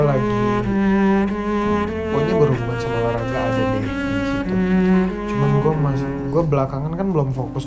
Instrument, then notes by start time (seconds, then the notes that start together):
cello
0.00 G#3
0.64 G3
1.29 G#3
1.88 A3
2.57 A#3
3.18 C4
3.85 C#4
4.44 F#3
5.08 G#3
5.74 C#3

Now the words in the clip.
lagi pokoknya berhubungan sama olahraga ada deh yang di situ. Cuman gue mas gue belakangan kan belum fokus